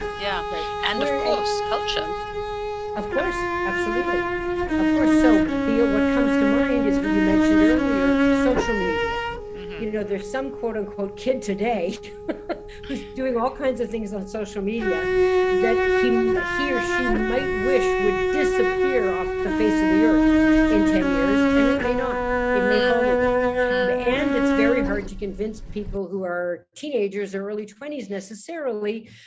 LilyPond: \new Staff \with { instrumentName = "cello" } { \time 4/4 \tempo 4 = 77 gis'1 | f'2 dis'4 cis'4~ | cis'4 dis'4 cis'4 ais'4 | gis'1~ |
gis'2. fis'4~ | fis'4 f'4 fis'2~ | fis'4 dis'2 cis'4 | b2. cis'4 | }